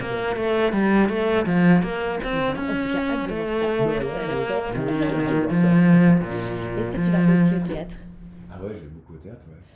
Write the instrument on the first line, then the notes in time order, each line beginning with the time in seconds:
cello
0.00 A#3
0.36 A3
0.72 G3
1.09 A3
1.46 F3
1.82 A#3
2.24 C4
2.55 C#4
3.29 A3
4.01 A#3
4.76 D#3
5.50 F3
6.20 A#2
6.95 F3